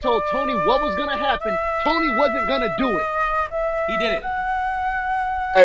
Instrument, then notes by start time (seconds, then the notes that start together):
flute
0.02 D5
1.40 E5
2.78 D#5
3.50 E5
4.21 F#5